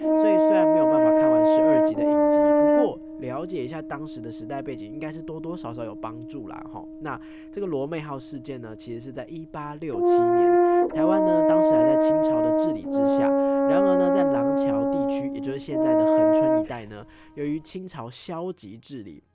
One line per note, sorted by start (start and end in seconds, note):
0.00 1.94 D#4
1.95 2.90 D4
2.90 9.91 D#4
9.92 10.89 F4
10.89 12.83 D#4
12.83 15.70 C#4
15.70 16.67 D#4